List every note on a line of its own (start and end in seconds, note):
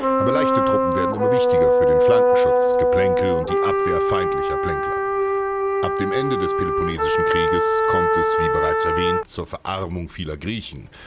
0.00 1.15 C4
1.18 3.48 B3
3.48 6.94 G4
6.98 9.23 A4